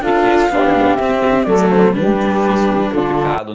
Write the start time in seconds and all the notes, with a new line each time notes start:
0.00 D4 F4 A4 F5
0.49 B3 D4 G4
0.96 C4 E5
1.43 F#3 A3 A4 D5
1.70 C5
1.93 G3 D4 G4 B4
2.90 D3 F4 A4